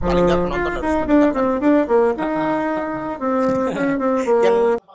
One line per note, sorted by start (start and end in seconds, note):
0.01 0.51 F3
0.51 0.77 F4
0.81 1.07 D#4
1.07 1.33 D4
1.33 1.60 C4
1.60 1.87 D4
1.87 2.14 A#3
2.16 3.19 D#4
3.19 3.72 C4
3.73 3.98 C#4
3.98 4.25 C4
4.25 4.78 A#3